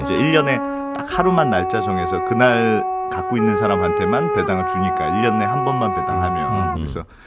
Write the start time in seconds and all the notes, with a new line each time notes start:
0.00 C#4
1.11 F#4
3.37 G#4
4.50 F#4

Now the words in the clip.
이제 1년에 딱 하루만 날짜 정해서 그날 갖고 있는 사람한테만 배당을 주니까 1년에 한 번만 배당하면 그래서